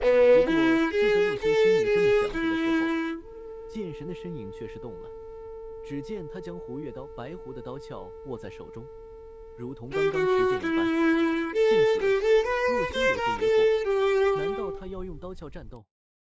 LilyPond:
\new Staff \with { instrumentName = "violin" } { \time 4/4 \tempo 4 = 130 b4 e'4 gis'4 a'4 | gis'4 e'2 a'4~ | a'1~ | a'1~ |
a'1~ | a'4. g'8 fis'4 e'4~ | e'4 a'4 g'8 a'8 b'4 | c''8 ais'8 a'4 g'2 | }